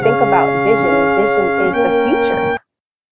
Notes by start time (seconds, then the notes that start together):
0.00 C#3 C#4 G#4 F5
0.88 C#4
1.73 A#3 A#4 G5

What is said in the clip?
think about vision, vision is the future,